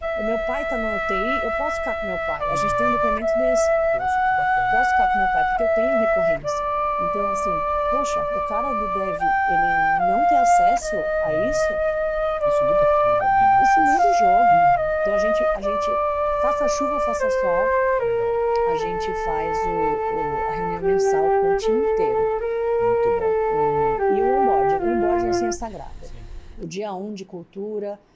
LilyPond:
\new Staff \with { instrumentName = "flute" } { \time 4/4 \tempo 4 = 75 e''2. d''4 | e''4 fis''2 e''4 | d''2.~ d''8 g''8~ | g''8 f''4 dis''2 d''8~ |
d''8 g''4 f''4 dis''4 d''8~ | d''4. c''4 ais'4 a'8~ | a'2 g'4 a'4 | ais'4 a'4 g'4 f'4 | }